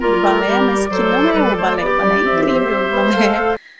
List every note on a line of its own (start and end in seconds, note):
0.00 0.22 A#3
0.00 0.42 F4
0.00 0.90 A#4
0.00 2.25 D5
0.22 0.44 A3
0.45 0.90 G3
0.45 0.89 G4
0.90 1.33 F#3
0.90 1.80 A4
0.90 1.34 C5
1.33 1.55 G3
1.33 1.56 B4
1.57 1.78 A3
1.57 1.76 C5
1.76 2.00 B3
1.76 2.43 D5
1.83 3.13 G4
2.00 2.23 G3
2.25 2.90 C4
2.25 3.11 E5
2.47 3.57 C5
2.90 3.12 B3
3.11 3.57 A3
3.11 3.57 A4
3.11 3.56 F5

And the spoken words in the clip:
Do balé, mas que não é o balé. O balé é incrível, o balé,